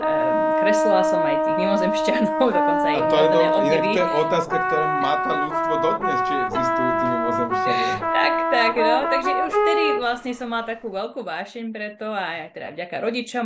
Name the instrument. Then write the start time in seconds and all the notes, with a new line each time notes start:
trombone
0.00 D#4
2.50 D4
2.98 D#4
3.97 E4
4.50 F#4
5.50 E4
6.01 F#4
6.54 E4
7.50 F#4
8.00 E4
8.77 D#4
9.03 E4
9.23 F#4
9.52 G#4